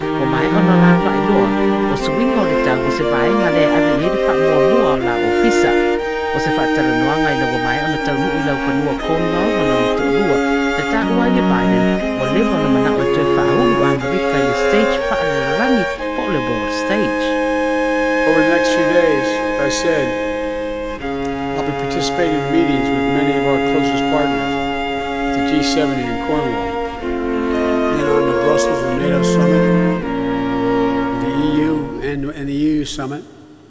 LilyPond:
<<
  \new Staff \with { instrumentName = "violin" } { \time 4/4 \tempo 4 = 60 ais'2 c''4 d''4 | dis''4 f''4 g''2~ | g''4 dis''4 f''4 dis''4~ | dis''4 cis''4 f''4 g''4 |
gis''1~ | gis''4 f''2.~ | f''2.~ f''8 dis''8 | cis''4 c''4 ais'2 | }
  \new Staff \with { instrumentName = "violin" } { \time 4/4 g'2~ g'8 f'4. | c''4 ais'2.~ | ais'4 gis'2 ais'4 | gis'2 cis''2 |
c''1~ | c''4 gis'2.~ | gis'2 ais'4 f'4~ | f'4. dis'8 cis'2 | }
  \new Staff \with { instrumentName = "viola" } { \time 4/4 dis'4 d'4 c'4 ais8 d'8 | g'4 f'4 dis'2 | cis'4 dis'4 cis'2 | c'4 f'4 gis'4 ais'4 |
dis'1~ | dis'4 cis'2.~ | cis'2. c'4 | ais4 a4 ais2 | }
  \new Staff \with { instrumentName = "cello" } { \time 4/4 dis8 f8 g4 a4 ais4 | c'4 d'4 dis'2 | ais4 c'4 cis'4 fis4 | gis4 cis4 cis'8 c'8 ais4 |
gis1~ | gis4 cis2.~ | cis4 cis'4 ais4 a4 | ais4 f4 ais,2 | }
>>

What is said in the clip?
wa mai ona la wha iloa o suinga o le tau o se vaenga le ave i eiri wha mua mua o la ofisa. O se whaatara noanga ina wa mai ona tau nui lau whanua Cornwall ma lona to lua na ta ua ia Biden wa levo na mana o e tue whaahulu a America i le stage whaare rangi po le world stage. Over the next few days, I said, I'll be participating in meetings with many of our closest partners– the G70 in Cornwall, then on to Brussels, the NATO summit of the EU and, and the EU summit.